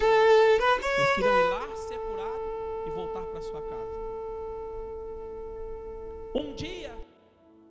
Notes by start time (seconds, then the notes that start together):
0.00 A4
0.59 B4
0.82 C#5
1.21 B4
1.59 A4